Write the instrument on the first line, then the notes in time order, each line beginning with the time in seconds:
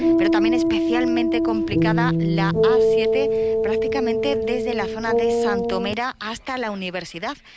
tuba
0.00 E4
1.71 E3
2.54 A3
5.06 A#3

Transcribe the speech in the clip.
pero también especial complicada la A7 prácticamente desde la zona de Santomera hasta la universidad